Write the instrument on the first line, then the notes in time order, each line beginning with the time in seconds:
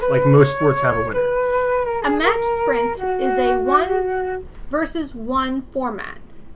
flute
0.00 B4
0.38 C#5
1.13 B4
1.85 A#4
2.01 G#4
2.23 A#4
2.96 F#4